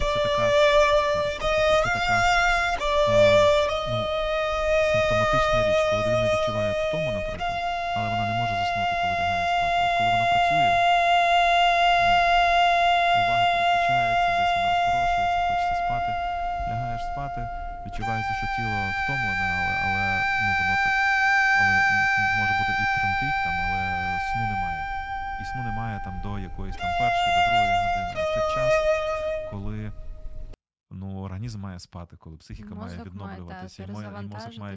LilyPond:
\new Staff \with { instrumentName = "violin" } { \time 4/4 \tempo 4 = 65 d''4. dis''8 f''4 d''4 | dis''1 | f''1~ | f''1~ |
f''2.~ f''8 g''8~ | g''1~ | g''1~ | g''4 f''4. dis''4. | }